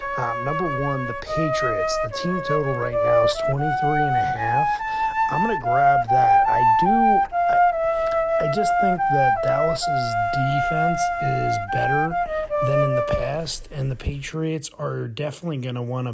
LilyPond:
\new Staff \with { instrumentName = "flute" } { \time 4/4 \tempo 4 = 144 cis''2. dis''4~ | dis''4 cis''2 d''4 | e''8 fis''2 gis''4 a''8~ | a''4. f''4 g''4 a''8~ |
a''8 g''4 f''4 e''4.~ | e''8 f''4 g''4 e''4 f''8~ | f''1 | g''4 f''8 dis''8 d''2 | }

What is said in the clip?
Um, number one, the Patriots. The team total right now is 23 and a half. I'm gonna grab that. I do. Just think that Dallas's defense is better than in the past, and the Patriots are definitely going to want to.